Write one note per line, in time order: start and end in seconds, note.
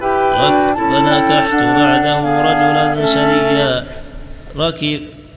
0.00 0.37 E4
0.00 0.36 G4
0.00 0.74 B4
0.00 0.74 G5
0.36 0.78 D4
0.36 0.73 F#4
0.74 1.51 C#4
0.74 1.47 E4
0.74 2.23 A4
0.74 1.10 A5
1.10 1.47 G5
1.47 2.21 D4
1.47 2.96 D4
1.47 2.22 F#5
2.22 2.97 B3
2.22 2.97 G#4
2.22 2.94 F5
2.94 3.70 A3
2.94 3.72 C#4
2.94 3.72 A4
2.94 3.68 E5